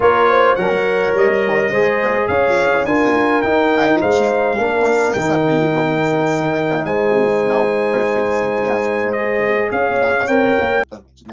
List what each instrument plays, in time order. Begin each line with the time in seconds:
0.00 tuba A#3, trombone F4, horn A#4, trumpet C#5
0.29 horn C5
0.55 tuba F#3, trombone A#4, horn C#5, trumpet F#5
1.13 tuba G3, trumpet D#5
1.70 tuba G#3, trombone G#4, horn C5
2.27 tuba C#4, horn C#5, trumpet F5
2.85 tuba D4, trombone F4, horn A#4, trumpet G#5
3.41 trombone D#4, tuba D#4, trumpet G5
4.00 tuba G#3, horn C5, trumpet F5
4.57 tuba A#3, trombone D4, horn A#4
5.13 tuba D#3, trombone D#4, trumpet G5
6.84 tuba G#3, horn C5, trumpet G#5
9.12 trombone G#4, trumpet D#5
9.71 tuba C#4, horn C#5, trumpet F5
10.27 tuba C4, trombone A#4, trumpet G5
10.59 tuba A#3